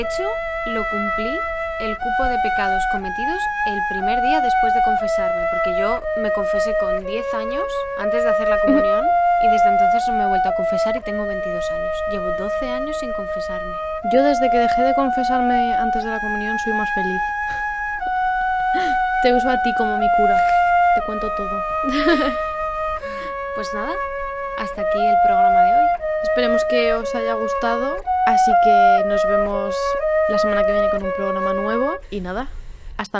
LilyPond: \new Staff \with { instrumentName = "flute" } { \time 4/4 \tempo 4 = 60 e''2 fis''4 gis''4 | fis''4 e''4 dis''4 cis''4 | dis''4 f''4 fis''8 e''8 dis''4~ | dis''2 f''4 fis''4 |
gis''2 fis''2 | f''4 dis''2 cis''4~ | cis''8. dis''16 f''4 dis''4 cis''4 | fis''8 f''8 dis''8 cis''8 dis''4 cis''4 | }